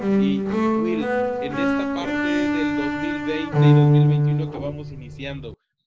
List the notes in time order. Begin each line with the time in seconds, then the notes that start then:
0.00 G3
0.52 A3
1.00 B3
1.52 C#4
2.04 D4
3.53 D3